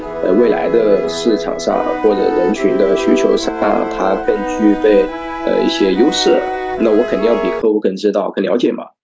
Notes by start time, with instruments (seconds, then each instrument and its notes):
0.00 bassoon E3, cello B3, viola G#4, flute E5
1.70 bassoon B3, cello D#4, viola B4, flute F#5
2.15 viola A4
2.54 bassoon C4, cello E4, viola G4, flute E5
2.95 bassoon B3
3.40 bassoon A3, viola C5, flute F#5
4.23 bassoon B3, cello D#4, viola B4
5.07 cello E4, bassoon E4, flute G#5
5.92 bassoon D#4, cello F#4, flute F#5
6.76 bassoon G#3, cello G#4, flute E5
7.18 bassoon A#3, viola C#5